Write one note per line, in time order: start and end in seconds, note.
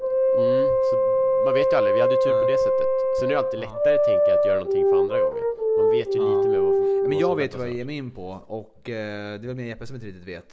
0.00 3.72 C5
3.72 4.64 D5
4.64 5.08 G4
5.08 5.31 C5
5.32 5.55 A#4
5.58 6.04 A4
6.04 7.44 G4